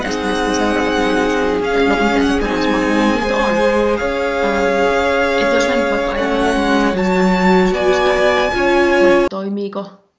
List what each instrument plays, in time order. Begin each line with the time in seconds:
0.00 cello C4, viola D#4, violin G#4 F#5
1.60 cello C#4, viola C#4, violin F5
2.20 violin F#5
2.41 cello C4, viola D#4, violin G#5
3.18 cello G#3, viola G#4, violin C5
3.96 cello C#4, violin C#5 F5
6.16 cello A3, viola C#4, violin F#5
6.55 cello G#3
6.92 cello F#3, viola F#4, violin A5
7.71 cello B3, violin D5 G#5
8.51 cello C#4, viola F4, violin C#5